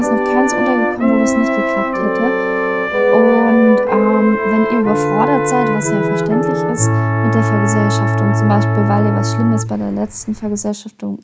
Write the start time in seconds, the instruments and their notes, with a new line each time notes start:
0.00 tuba B3, trombone D4, horn G4, trumpet D5
0.49 horn F4
0.97 trombone C4, tuba C4, horn E4, trumpet E5
1.93 tuba F#3, horn A4, trumpet D5
2.90 tuba G#3, trombone B3, horn B4
3.87 tuba A3, trombone C4, trumpet C5
4.36 trombone E4, horn A4
4.83 tuba D3, trombone F4, trumpet B4
5.80 tuba E3, trombone E4, horn G#4
6.29 trombone D4, trumpet A4
6.75 tuba A2, trombone C#4, horn E4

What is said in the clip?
ist noch keins untergekommen, wo das nicht geklappt hätte. Und ähm, wenn ihr überfordert seid, was ja verständlich ist mit der Vergesellschaftung, zum Beispiel weil ihr was Schlimmes bei der letzten Vergesellschaftung